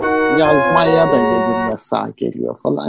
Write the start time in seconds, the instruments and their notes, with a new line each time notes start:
0.00 tuba D#4, trombone F#4, horn A#4, trumpet F#5
0.43 tuba C#4, trombone F4, horn C#5, trumpet G#5
0.64 tuba B3
0.83 tuba A#3, trombone F#4, trumpet A#5
1.07 tuba G#3
1.28 tuba F#3